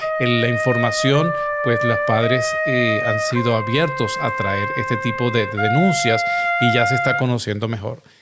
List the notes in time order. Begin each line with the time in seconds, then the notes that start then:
0.00 D#5
1.13 D5
2.21 D#5
3.34 C5
5.56 F5